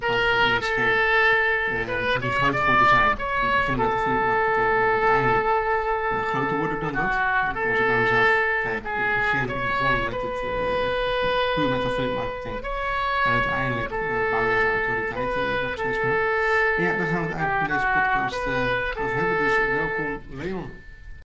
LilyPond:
\new Staff \with { instrumentName = "oboe" } { \time 4/4 \tempo 4 = 95 ais'4 a'2 b'8 cis''8 | d''4 cis''4 a'2~ | a'2. fis'4 | a'2 gis'4 cis''4 |
b'1 | cis''2 a'2 | b'4 a'2~ a'8 g'8 | fis'4 b'4 a'2 | }